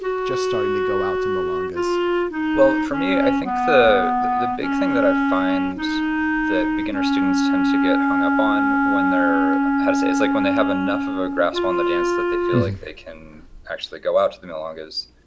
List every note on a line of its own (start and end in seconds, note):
0.00 1.73 F#4
1.73 2.30 F4
2.30 2.87 D#4
2.88 3.44 C#4
3.44 4.59 B3
4.59 5.74 C#4
5.75 6.90 D#4
6.90 11.52 C#4
11.52 12.68 F4